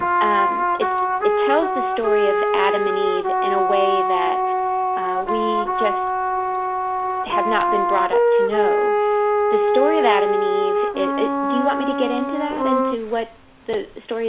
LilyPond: \new Staff \with { instrumentName = "trombone" } { \time 4/4 \tempo 4 = 148 f'2 fis'4 gis'4 | fis'4 gis'2. | fis'1~ | fis'4 f'4 fis'2~ |
fis'2 f'2 | ais'4 gis'2.~ | gis'2. cis'4~ | cis'2. c'4 | }